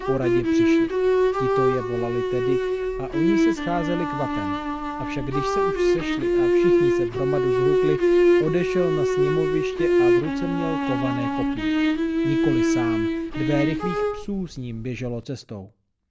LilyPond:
\new Staff \with { instrumentName = "viola" } { \time 4/4 \tempo 4 = 135 g'8 f'8 e'4 fis'4 g'4 | fis'2. e'4 | d'1 | g'4 f'8 dis'8 f'2 |
fis'2 f'4 fis'4~ | fis'2 f'4 cis'4~ | cis'2 dis'4 e'4~ | e'2 dis'4 gis'4 | }